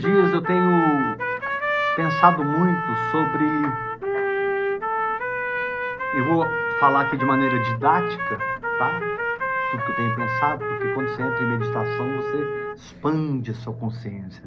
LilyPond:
\new Staff \with { instrumentName = "trumpet" } { \time 4/4 \tempo 4 = 150 g'4 a'2 b'8 cis''8 | d''4 cis''4 a'2~ | a'2 g'2 | a'4 b'2 c''4 |
ais'2 c''4. gis'8~ | gis'8 cis''8 c''8 ais'4 gis'8 ais'8 c''8~ | c''8 cis''4 c''4 gis'8 g'8 gis'8 | ais'4 gis'2. | }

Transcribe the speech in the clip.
dias eu tenho pensado muito sobre. Eu vou falar aqui de maneira didática, tá? Tudo que eu tenho pensado, porque quando você entra em meditação você expande a sua consciência,